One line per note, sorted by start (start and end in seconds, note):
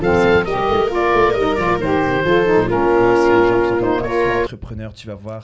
0.00 0.45 F3
0.00 0.47 C4
0.00 0.45 A4
0.00 0.45 F5
0.45 0.68 G3
0.45 0.87 G4
0.45 2.24 A#4
0.45 0.89 D#5
0.68 0.89 A3
0.87 1.11 A#3
0.87 1.32 F4
0.94 1.33 D5
1.14 1.34 A3
1.33 1.57 G3
1.33 1.57 D#4
1.33 1.55 D#5
1.55 1.78 F3
1.55 1.79 F4
1.55 1.77 D5
1.78 2.22 D#3
1.78 2.24 G4
1.78 2.70 C5
2.24 2.69 F3
2.24 2.45 F4
2.24 2.66 A4
2.45 2.67 D#4
2.66 4.47 A#3
2.66 3.79 C#4
2.66 4.00 F4
2.66 3.82 A#4
3.79 4.01 D#4
3.79 4.02 C5
4.02 4.47 F4
4.02 4.47 A#4
4.02 4.47 C#5